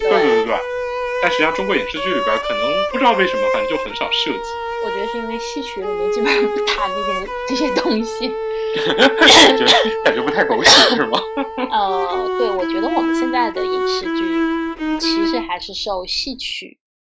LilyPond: \new Staff \with { instrumentName = "violin" } { \time 4/4 \tempo 4 = 124 a'4 b'2. | cis''4 d''4 c''2 | ais'1 | gis'2 cis''4 b'4~ |
b'8 a'2.~ a'8~ | a'1~ | a'8 g'8 fis'4 e'2 | fis'4 e'4. dis'8 e'4 | }